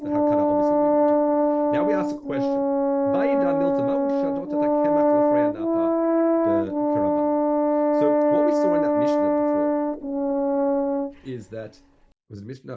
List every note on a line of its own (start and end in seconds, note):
0.00 2.22 D4
2.22 4.44 C#4
4.44 5.55 D4
5.55 6.65 E4
6.65 9.98 D4
10.01 11.12 C#4